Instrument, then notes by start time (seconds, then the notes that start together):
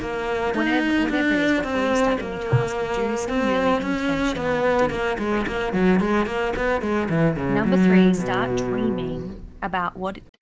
cello
0.00 A#3
0.54 D#4
1.09 D4
1.63 C4
2.20 A#3
3.28 C4
3.81 C#4
4.36 B3
4.90 A#3
5.18 G#3
5.46 A#3
5.73 F#3
6.00 G#3
6.26 A#3
6.56 B3
6.81 G#3
7.09 E3
7.36 C#3
7.65 F#3
8.18 B2